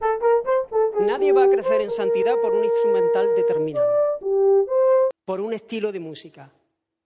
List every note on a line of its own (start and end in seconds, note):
0.01 0.21 A4
0.21 0.44 A#4
0.45 0.68 C5
0.71 0.93 A4
0.93 1.16 G#4
1.17 1.62 G4
1.62 1.85 C5
1.87 3.73 A#4
3.73 4.20 D5
4.21 4.67 G4
4.67 5.11 C5